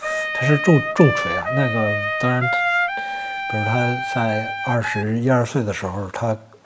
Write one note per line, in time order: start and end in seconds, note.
0.01 0.95 D#5
0.95 1.43 D5
1.44 2.40 D#5
2.40 2.88 F5
2.88 4.80 G5
4.82 5.03 G#5